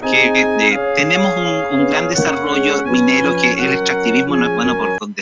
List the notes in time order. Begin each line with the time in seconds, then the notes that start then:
0.00 C4 D#4 G#4 G#5
0.70 C#4 G#4 C#5 F5
1.76 B3
2.13 A#3 C#4 F#5
2.50 G#3
2.85 F#3 B4 G#5
3.22 F3
3.56 F#3 A#4 F#5
4.27 F3 G#4 G#5
4.63 F#3 A#4